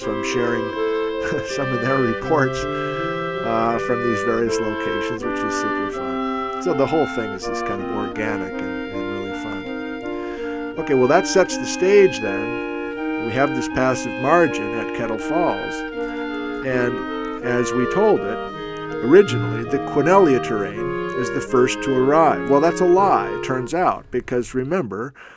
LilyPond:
<<
  \new Staff \with { instrumentName = "oboe" } { \time 4/4 \tempo 4 = 81 c''2 d''4 e''4~ | e''4 d''4 c''4 d''4 | e''4 f''4 d''8 dis''8 f''4~ | f''2~ f''8 g''4 gis''8~ |
gis''4. g''4 gis''4.~ | gis''8 g''4 f''4 dis''4 d''8~ | d''8 dis''4 f''4 dis''4. | cis''4 c''4 cis''4 ais'4 | }
  \new Staff \with { instrumentName = "clarinet" } { \time 4/4 g'4 a'8 c''4 b'8 c''4~ | c''4 b'4 a'4 g'4~ | g'4 a'4 f'4 ais'4~ | ais'2.~ ais'8 c''8~ |
c''8 ais'2 c''4 ais'8~ | ais'2 gis'8 g'8 a'8 ais'8~ | ais'4 gis'2 g'4 | gis'8 ais'8 gis'2. | }
  \new Staff \with { instrumentName = "clarinet" } { \time 4/4 e'2 g'2~ | g'2 e'4 d'4 | c'2 ais8 c'8 d'8 dis'8 | f'8 d'8 dis'8 f'8 d'8 dis'4.~ |
dis'8 f'4 dis'2 f'8~ | f'8 dis'4 d'4 dis'4 f'8~ | f'8 ais8 dis'4 d'8 ais4. | f'4 dis'4 cis'8 dis'8 f'4 | }
  \new Staff \with { instrumentName = "tuba" } { \time 4/4 c'8 b8 a4 g4 c8 d8 | e8 fis8 g4 a4 b4 | c'4 a4 ais4. c'8 | d'8 ais8 c'8 d'8 ais8 dis'8 d'8 c'8~ |
c'8 d'4 dis'4 c'4 d'8~ | d'8 dis'4 ais4 c'4 ais8 | gis8 g8 dis8 ais8 ais,8 dis4. | f8 g8 gis8 g8 f4 cis4 | }
>>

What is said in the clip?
so I'm sharing some of their reports uh, from these various locations, which is super fun. So the whole thing is just kind of organic and, and really fun. Okay, well, that sets the stage then. We have this passive margin at Kettle Falls. And as we told it, originally, the Quesnellia terrane is the first to arrive. Well, that's a lie, it turns out, because remember,